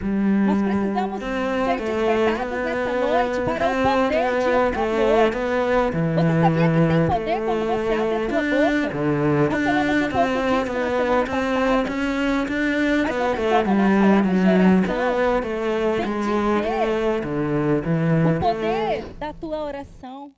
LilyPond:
\new Staff \with { instrumentName = "cello" } { \time 4/4 \tempo 4 = 101 g2 c'4 a4 | b2 c'4 b4 | a4 b4 e2 | a2 d'4 d4 |
d'4 c'4 b4 c'4 | cis'4 d'4 b8 a8 g4 | fis4 b4 a4 gis4 | a4 d4 e4 a4 | }